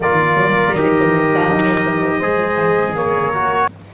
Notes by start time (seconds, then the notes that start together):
0.00 A#3 F4 A#4 D5
0.74 D#3 G4 D#5
1.50 D#4
2.19 G#3 G#4 C5
2.94 A#3 A#4 C#5
3.33 F#4